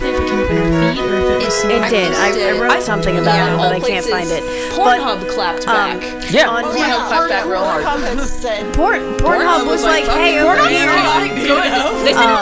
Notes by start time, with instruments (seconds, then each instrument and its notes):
0.00 cello B3, viola D#4, violin F#4 B4
0.47 cello E3, viola E4, violin G#4
0.71 violin A#4 C#5
0.95 cello B3, viola F#4, violin B4 D#5
1.41 cello A#3, viola G#4, violin E5
1.63 cello G#3
1.88 cello A#3, viola F#4, violin C#5 F#5
2.14 violin E5
2.38 cello B3, violin B4 D#5
2.85 cello E3, viola G#4, violin E5
3.79 cello B3, viola D#4, violin F#5
8.58 cello C4, violin G#4
9.49 cello C#4, viola C#4, violin F5
10.48 cello C#3
11.43 cello C#4
11.65 violin A#4
11.90 cello A3, viola C4, violin C5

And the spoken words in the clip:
think if it came up in our feed or if it was something. it did. I, I wrote something about Yeah, it, but I can't find it. Pornhub clapped um, back. Yeah, on- Pornhub yeah, clapped back real hard. Pornhub has said Porn, Pornhub, was, like, "Fuck "Hey, it, over Pornhub here." is Chaotic You good. know? They sent out